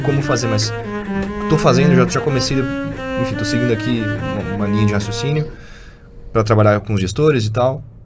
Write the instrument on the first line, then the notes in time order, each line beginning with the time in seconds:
cello
0.00 D#4
0.22 D4
0.41 C4
0.63 A#3
0.84 G#3
1.06 G3
1.27 G#3
1.67 F3
2.09 A#3
2.28 C4
2.50 C#4
2.97 C4
3.33 D4
3.73 D#4
3.98 D4
4.19 C4
4.41 A#3
4.58 G#3
5.03 A#3